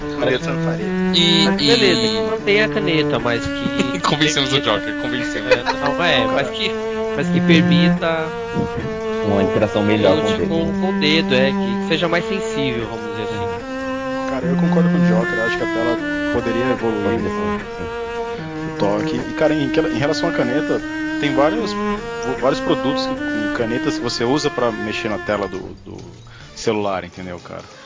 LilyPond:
\new Staff \with { instrumentName = "cello" } { \time 4/4 \tempo 4 = 75 d8 e8 fis8 g8 a4 d4 | cis'4 d'2 c'4 | a4 f4 ais4 a4 | ais8 a8 g2 a4 |
ais4 c'4 f4 f'8 e'8 | d'8 c'8 ais8 gis8 ais4 dis4 | dis'4 d'4 dis'4 gis8 ais8 | c'4 d'8 dis'8 f'2 | }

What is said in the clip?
Com o dedo não faria. E, Mas e- beleza, que mantenha a caneta, mas que. e convencemos o permita- Joker, convencemos. É, não, é, Não, mas que. Mas que permita Uma interação melhor com o dedo. com, né? com o dedo, é, que, que seja mais sensível, vamos dizer assim. Cara, eu concordo com o Joker, eu acho que a tela poderia evoluir Poderia sim. o toque. E, cara, em, em relação à caneta, tem vários, vários produtos que- com canetas que você usa pra mexer na tela do, do celular, entendeu, cara?